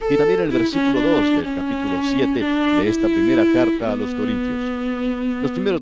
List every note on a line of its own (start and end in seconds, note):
0.00 0.48 A4
0.50 0.72 E4
0.72 0.94 C#4
0.94 1.42 D4
1.43 2.39 C#4
2.40 2.84 D4
2.84 3.80 E4
3.84 5.76 B3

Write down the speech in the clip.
y también el versículo 2 del capítulo 7 de esta primera carta a los Corintios. Los primeros